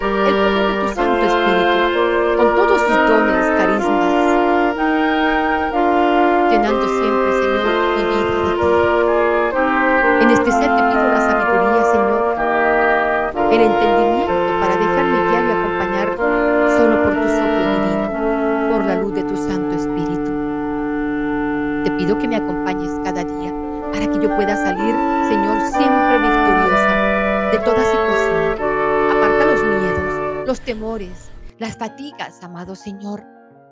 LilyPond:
<<
  \new Staff \with { instrumentName = "flute" } { \time 4/4 \tempo 4 = 63 d''4 f''4 d''4 dis''4 | f''4 g''4 f''4 dis''4~ | dis''4 d''4 c''4 f''8 dis''8 | d''4 dis''4 f''4 c''4~ |
c''4 d''4 e''2 | fis''1~ | fis''4. g''8 a''4 g''8 fis''8 | e''2 d''2 | }
  \new Staff \with { instrumentName = "oboe" } { \time 4/4 ais'4 c''4. ais'4 a'8 | ais'2. c''4~ | c''4 ais'8 gis'8 g'4 f'4~ | f'4 g'4 ais'4 a'4~ |
a'4 f'4 ais'4 a'4~ | a'1~ | a'2. d''4~ | d''4 cis''4 a'2 | }
  \new Staff \with { instrumentName = "clarinet" } { \time 4/4 g'4 f'2 dis'4 | f'4 dis'4 f'4 g'4 | f'2 dis'8 d'8 c'4 | ais2 f'2~ |
f'4 d'2 cis'4 | d'1~ | d'2 e'4 d'4 | b'4 a'8 g'8 fis'2 | }
  \new Staff \with { instrumentName = "bassoon" } { \time 4/4 g4 a4 ais4 c'4 | d'4 dis'4 d'4 c'4 | a4 ais4 c'8 ais8 a4 | ais4 dis4 d8 dis8 f4~ |
f4 ais4 a8 g8 a4 | d1~ | d4 d'4 cis'4 b8 a8 | g4 a4 d2 | }
>>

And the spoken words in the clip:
el poder de tu Santo Espíritu, con todos sus dones, carismas, llenando siempre, Señor, mi vida de ti. En especial te pido la sabiduría, Señor, el entendimiento para dejarme guiar y acompañar solo por tu soplo divino, por la luz de tu Santo Espíritu. Te pido que me acompañes cada día para que yo pueda salir, Señor, siempre victoriosa de toda situación. Aparta los miedos, los temores, las fatigas, amado Señor.